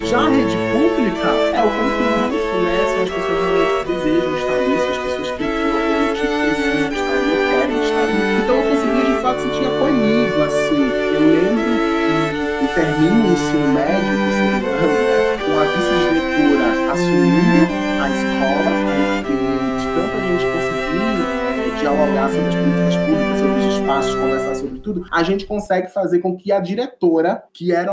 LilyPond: <<
  \new Staff \with { instrumentName = "violin" } { \time 4/4 \tempo 4 = 78 cis''4. d''8 e''4 cis''4 | e''4 dis''2 e''4 | fis''4 g''4 fis''4 e''4 | d''2. e''4 |
fis''2 g''4 fis''4 | g''2 a''4 g''4~ | g''8 f''8 e''2.~ | e''4 d''2 e''4 | }
  \new Staff \with { instrumentName = "violin" } { \time 4/4 a'2 b'4 a'4 | cis''4 b'2 a'4~ | a'4 g'4 a'4. g'8 | fis'2 a'2~ |
a'2 b'4 c''4 | d''4 c''2. | b'4 g'2. | a'2 g'2 | }
  \new Staff \with { instrumentName = "viola" } { \time 4/4 e'2.~ e'8 fis'8 | g'4 fis'2 e'4 | d'8 cis'8 d'2 cis'4 | a2 fis'4 e'4 |
d'2. a'4 | g'8 f'8 e'4 f'8 e'8 d'8 c'8 | d'4 c'2.~ | c'2 b4 g4 | }
  \new Staff \with { instrumentName = "cello" } { \time 4/4 a,4 a4 gis4 a4 | ais4 b2 cis'4 | d'4 b4 a8 g8 a4 | d2 d'4 cis'4 |
d'4 d4 g4 a4 | b4 c'4 f4 g4~ | g4 c2 c'8 b8 | a8 g8 f4 g4 c4 | }
>>